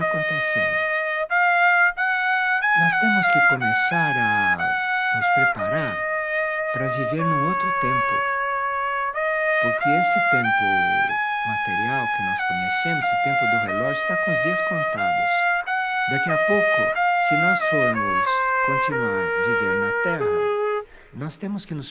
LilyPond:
\new Staff \with { instrumentName = "trumpet" } { \time 4/4 \tempo 4 = 92 dis''2 f''4 fis''4 | gis''8 fis''8 f''8 fis''8 gis''4 fis''4 | f''8 dis''2~ dis''8 cis''4~ | cis''2 dis''4 f''4 |
g''4 gis''2 fis''4 | f''4 dis''2 f''4 | fis''4 dis''4 f''4 dis''8 cis''8 | c''4 ais'2 gis'4 | }